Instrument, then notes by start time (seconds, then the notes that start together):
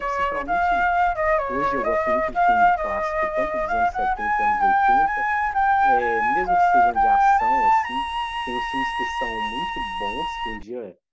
flute
0.00 C#5
0.46 F5
1.15 D#5
1.38 C#5
1.84 D#5
2.34 F5
2.76 D#5
3.68 F5
3.93 F#5
4.16 G#5
4.60 G5
5.06 G#5
5.54 G5
5.99 G#5
6.46 F5
6.95 G5
7.38 A5
7.83 A#5